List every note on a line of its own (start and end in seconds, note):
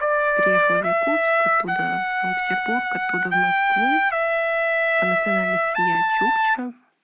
0.00 0.82 D5
0.83 1.65 E5
1.67 3.30 F#5
3.30 4.11 G5
4.11 5.74 E5
5.74 6.56 A5